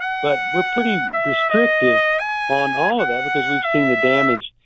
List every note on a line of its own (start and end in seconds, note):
0.00 1.10 F#5
1.12 1.49 E5
1.49 2.19 D#5
2.19 2.92 G#5
2.98 3.63 F#5
3.63 4.36 E5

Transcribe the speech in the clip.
But we're pretty restrictive on all of that because we've seen the damage